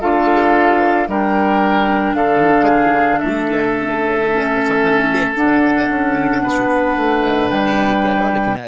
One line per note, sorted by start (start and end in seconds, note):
0.00 1.08 D4
0.00 1.07 F4
0.00 1.07 A4
0.00 1.08 F5
1.08 2.13 G3
1.08 4.29 D4
1.08 2.16 A#4
1.08 2.15 G5
2.13 3.20 D3
2.13 2.65 A4
2.13 3.19 F5
2.65 3.18 G#4
3.19 5.35 A3
3.19 6.41 A4
3.19 5.33 E5
4.30 5.34 C#4
5.34 8.56 D4
5.34 5.89 D4
5.34 7.49 F#5
5.89 6.42 C#4
6.43 6.96 B3
6.43 8.57 B4
6.96 7.50 A3
7.49 8.57 G3
7.49 8.56 G5